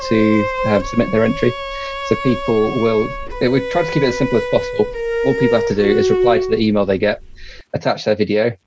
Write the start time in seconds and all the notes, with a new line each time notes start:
0.00 C5
0.81 C#5
3.30 B4
4.94 A#4
5.78 F#4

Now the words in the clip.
to um, submit their entry. So people will, it would try to keep it as simple as possible. All people have to do is reply to the email they get, attach their video.